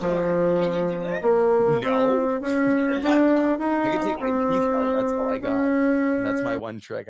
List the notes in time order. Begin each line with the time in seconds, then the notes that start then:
0.00 F3
1.21 A#3
1.82 C4
2.40 C#4
3.02 D4
3.58 D#4
4.20 C4
5.41 C#4